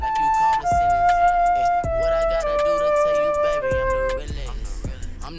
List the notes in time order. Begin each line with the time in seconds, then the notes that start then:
0.00 A5
0.62 F5
1.83 E5
2.42 D5
3.61 C5